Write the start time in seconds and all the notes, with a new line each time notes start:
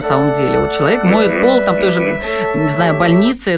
0.00 A3 A4 D5 F#5
1.08 G3 B4 E5
2.20 A3 A4 C#5
2.80 G4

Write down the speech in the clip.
самом деле. Вот человек моет mm-hmm. пол там той же, mm-hmm. не знаю, больнице.